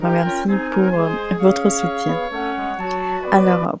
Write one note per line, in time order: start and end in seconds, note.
0.00 0.23 D#4
0.00 0.22 G4
0.00 0.46 A#4
0.00 0.48 G5
0.22 0.47 C#4
0.22 0.46 F4
0.47 0.93 C4
0.47 0.93 D#4
0.47 0.70 G#4
0.47 1.39 G#5
0.70 0.91 A#4
0.91 1.39 G#3
0.91 2.30 G#4
0.91 1.37 C5
1.38 2.06 C#4
1.38 3.21 C#5
1.38 2.31 F5
2.06 2.29 B3
2.30 2.54 A3
2.30 2.76 C#4
2.30 2.78 F#5
2.56 2.77 G#3
2.77 3.23 F#3
2.77 3.65 F#4
2.77 3.23 A5
3.21 3.65 B3
3.21 3.65 B4
3.21 3.65 D5